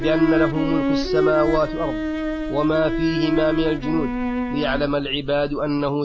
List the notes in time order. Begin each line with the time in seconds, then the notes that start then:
0.00 E4
0.54 C#4
1.05 F#4
1.32 E4
1.61 D#4
2.72 E4
3.80 B3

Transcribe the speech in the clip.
بأن له ملك السماوات والأرض وما فيهما من الجنود ليعلم العباد أنه